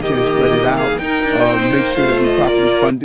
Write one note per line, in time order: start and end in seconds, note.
0.00 0.98 D#3
0.00 1.00 A#3
0.00 0.74 G4
0.00 0.75 D#5
0.76 1.02 G#4
0.76 0.98 F5
0.98 1.23 D#4
0.98 1.95 D#4
0.98 1.47 A#4
0.98 1.95 G5
1.23 1.46 D4
1.46 1.70 C4
1.46 2.45 C5
1.73 1.96 A#3
1.95 2.44 A3
1.95 2.91 F4
1.95 2.19 F5
2.23 2.46 D#5
2.45 2.91 A#3
2.45 2.91 A#4
2.45 2.91 D5